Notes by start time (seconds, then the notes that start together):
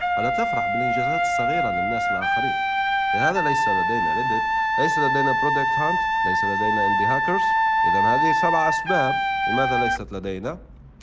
0.00 F5
2.21 G5
3.34 A5
8.86 G5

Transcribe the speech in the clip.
ولا تفرح بالإنجازات الصغيرة للناس الآخرين؟ لهذا ليس لدينا Reddit ليس لدينا Product Hunt ليس لدينا Indie Hackers اذا هذه سبع أسباب لماذا ليست لدينا.